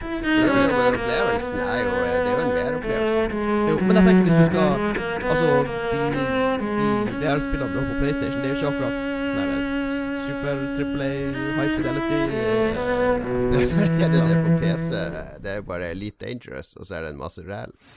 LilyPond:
\new Staff \with { instrumentName = "cello" } { \time 4/4 \tempo 4 = 127 e'8 dis'8 cis'8 b8 ais4 b4~ | b2 a4 gis4 | fis4 e8 fis8 gis8 ais8 b4 | ais4 c'4 gis4 cis'4~ |
cis'1~ | cis'1 | dis'4 e'4 a4 b4 | b,4 e2. | }